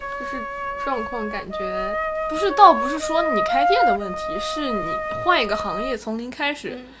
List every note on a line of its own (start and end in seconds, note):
0.00 1.45 C#5
1.49 2.48 D#5
2.48 2.98 C#5
2.99 3.47 D#5
3.47 3.97 F5
3.98 5.96 D#5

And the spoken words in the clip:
就是。状况感觉不是，倒不是说你开店的问题，是你换一个行业从零开始